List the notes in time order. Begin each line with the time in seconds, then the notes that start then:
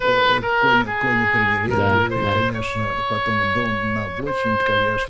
0.00 B4
0.41 A#4
0.86 G#4
1.69 A#4
2.10 C5
2.53 C#5
4.25 C5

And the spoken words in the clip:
э, кони, кони привередливые, да, да. конечно. Потом дом на обочине, как я ж